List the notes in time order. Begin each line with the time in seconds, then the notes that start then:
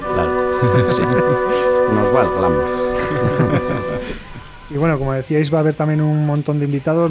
0.00 B3 F#4 D5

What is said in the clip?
Claro. Sí. Nos va el glam. Y bueno, como decíais, va a haber también un montón de invitados.